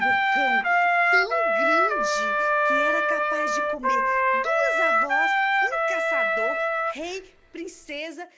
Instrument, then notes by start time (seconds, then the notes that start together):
trumpet
0.00 G5
0.64 F5
1.30 E5
1.89 D5
3.83 C5
4.44 E5
5.08 G5
5.71 E5